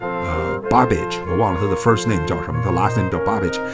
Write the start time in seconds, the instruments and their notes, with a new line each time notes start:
0.00 tuba F3, trombone C4, horn A4, trumpet F5
0.31 tuba G3, horn A#4
0.62 tuba A3, trombone F4, horn C5, trumpet C5
0.94 tuba F3, horn A4
1.25 tuba A#3, horn A#4, trumpet C#5
1.85 tuba F3, horn A4, trumpet C5
2.48 tuba A#2, horn A#4, trumpet C#5
2.82 trombone D#4, trumpet C5
3.11 tuba A#3, trombone C#4, trumpet A#4
3.42 tuba C4, trombone D#4